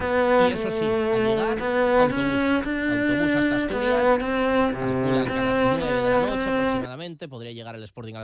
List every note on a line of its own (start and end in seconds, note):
0.00 0.52 B3
0.53 1.58 A3
1.59 2.10 B3
2.10 2.63 C#4
2.63 3.69 D4
3.72 4.20 B3
4.20 4.72 C4
4.73 5.25 C3
5.28 5.79 C4
5.79 6.28 B3
6.28 6.81 C4